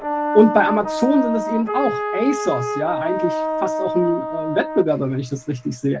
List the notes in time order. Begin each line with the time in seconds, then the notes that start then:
0.00 D4
0.84 D#4
1.66 G#4
2.85 D#4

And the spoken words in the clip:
Und bei Amazon sind es eben auch ASOS, ja, eigentlich fast auch ein äh, Wettbewerber, wenn ich das richtig sehe.